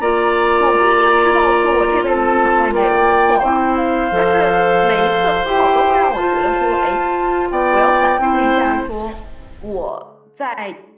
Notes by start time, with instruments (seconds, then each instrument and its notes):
0.00 bassoon A#3, clarinet F4, oboe D5, flute A#5
2.05 bassoon C4, oboe A4, flute A5
2.71 bassoon A#3, oboe D5, flute G5
3.38 bassoon C4, clarinet E4, oboe C5
3.76 flute F5
4.11 bassoon F3, clarinet A4
5.44 bassoon E4, clarinet G4, flute G5
6.13 bassoon F4, clarinet F4, flute A5
7.50 bassoon B3, oboe D5, flute G5
8.17 bassoon C4, clarinet E4, oboe C5